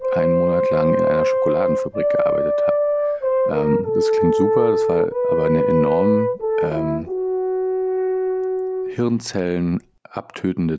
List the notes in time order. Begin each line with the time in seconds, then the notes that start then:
0.00 C5
1.94 D5
3.21 C5
3.52 A#4
3.84 A4
5.10 B4
6.39 A4
6.71 E4
7.06 F#4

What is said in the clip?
einen Monat lang in einer Schokoladenfabrik gearbeitet habe. Ähm, das klingt super, das war aber eine enorm ähm, Hirnzellen abtötende